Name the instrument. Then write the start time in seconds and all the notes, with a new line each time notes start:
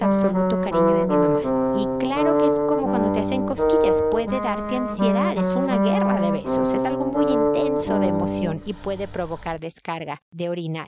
bassoon
0.00 G3
0.32 F#3
0.70 E3
1.07 D3
1.41 C3
2.14 D3
2.82 G2
3.56 D#3
4.25 G#3
4.97 G3
5.35 F#3
5.68 G3
6.43 C3
7.13 D3
7.84 G2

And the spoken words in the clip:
absoluto cariño de mi mamá. Y claro que es como cuando te hacen cosquillas, puede darte ansiedad, es una guerra de besos, es algo muy intenso de emoción y puede provocar descarga de orina.